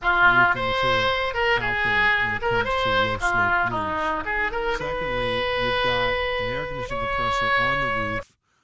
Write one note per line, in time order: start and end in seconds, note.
0.02 0.55 F4
0.55 1.33 C5
1.33 1.60 A#4
1.60 2.40 G#4
2.41 2.64 A#4
2.64 3.17 C5
3.21 3.70 F4
3.70 4.23 D#4
4.25 4.51 G#4
4.51 4.78 A#4
4.79 6.89 B4
6.89 8.22 C#5